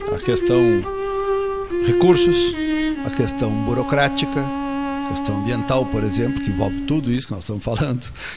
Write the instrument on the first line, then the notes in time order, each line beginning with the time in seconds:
viola
0.00 G#4
0.22 F#4
0.39 F4
0.83 G4
1.70 F4
2.53 D#4
2.95 C#4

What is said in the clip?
A questão recursos, a questão burocrática, a questão ambiental, por exemplo, que envolve tudo isso que nós estamos falando